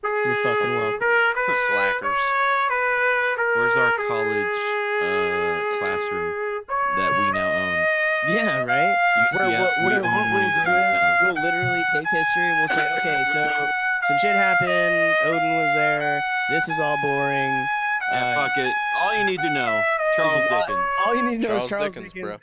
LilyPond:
\new Staff \with { instrumentName = "trumpet" } { \time 4/4 \tempo 4 = 90 gis'4. ais'8 b'4 cis''4 | b'4 ais'4 gis'2~ | gis'2 cis''4 dis''4~ | dis''4 f''4 fis''4 gis''4 |
f''4 fis''4 gis''4 fis''4~ | fis''4 f''4 dis''4 f''4 | fis''4 gis''2 fis''4 | gis''4 fis''8 e''8 dis''4 cis''4 | }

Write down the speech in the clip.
you're fucking, Fucking- welcome. Slackers. Where's our college uh, classroom that we now own? Yeah, right. Where what, we where what we'll do is now. we'll literally take history and we'll say, okay, so some shit happened. Odin was there. This is all boring. Yeah, Uh, fuck it. All you need to know, Charles why- Dickens. All you need to know Charles is Charles Dickens, Dickens, bro.